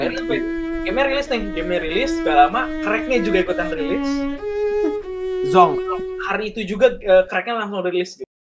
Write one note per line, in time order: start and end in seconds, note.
0.00 1.25 E4
1.26 1.88 D#4
1.89 2.51 E4
2.51 3.13 D#4
3.13 3.45 E4
3.47 3.76 D#4
3.76 4.38 C#4
4.38 5.00 G#4
5.03 6.28 F#4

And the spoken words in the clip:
Akhirnya ya? Game-nya rilis nih, game-nya rilis, gak lama, crack-nya juga ikutan rilis. Zong. Hari itu juga uh, crack-nya langsung rilis gitu.